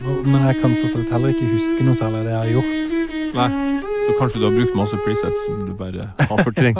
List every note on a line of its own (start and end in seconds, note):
0.00 0.24 F#4
0.25 0.47 C#4
0.47 0.95 D#4
0.95 2.39 E4
2.42 2.89 D#4
2.89 3.08 E4
3.08 3.32 D#4
3.35 3.82 C#4
3.82 4.30 G#4
4.34 4.79 F#4
4.79 5.75 G#4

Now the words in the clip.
Men jeg kan for så vidt heller ikke huske noe særlig av det jeg har gjort. Nei. Så kanskje du har brukt masse presets som du bare har fortrengt.